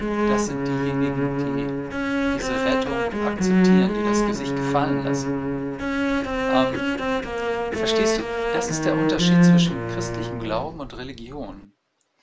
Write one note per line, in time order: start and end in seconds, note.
0.00 0.47 G#3
0.47 1.91 C#3
1.91 2.39 C#4
2.41 2.87 C4
2.87 3.11 A#3
3.12 3.36 G#3
3.39 3.87 F#3
3.87 4.34 G#3
4.34 5.79 C#3
5.79 6.24 C#4
6.24 6.73 C4
6.75 6.99 C#4
6.99 7.23 C4
7.23 7.72 A#3
7.74 8.19 A3
8.19 8.68 A#3
8.69 9.18 D#3
9.18 9.66 F3
9.68 10.65 A#2